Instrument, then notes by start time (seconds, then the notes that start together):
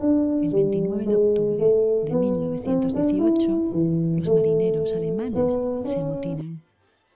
tuba
0.00 D4
0.51 G3
1.05 G#3
1.59 A3
2.10 B3
2.66 C4
2.95 D4
3.18 E4
3.72 E3
4.25 A3
5.34 B3
5.84 C#4